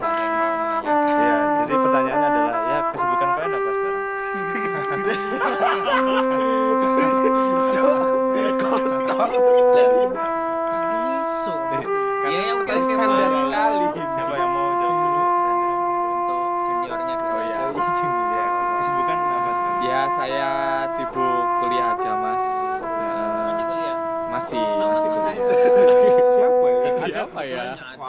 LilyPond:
\new Staff \with { instrumentName = "trombone" } { \time 4/4 \tempo 4 = 71 e'4 d'4 c'8 d'8 e'8 f'8 | g'2. c'4~ | c'2. b4 | e'2 g'4 c'4 |
d'8 e'8 f'2. | e'4 f'2. | e'4 f'4 fis'4 e'4~ | e'4 dis'4 b2 | }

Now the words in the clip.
nggak ada yang mau menanyakan. Iya, jadi pertanyaannya adalah ya kesibukan kalian apa sekarang? Kontol. Pasti miso itu. Karena Ya ya oke oke standar sekali. Siapa yang mau jawab dulu? Rendra mungkin boleh. Untuk juniornya dulu. Oh iya. Ya, kesibukan apa sekarang? Ya, saya sibuk kuliah aja, Mas. Eh, Masih kuliah. masih Sama masih teman saya kuliah. Siapa ya? Siapa ya? Banyak Wah,